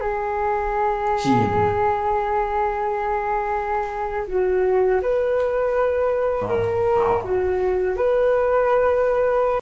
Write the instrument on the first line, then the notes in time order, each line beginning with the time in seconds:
flute
0.00 G#4
4.27 F#4
5.02 B4
6.48 A#4
7.23 F#4
7.96 B4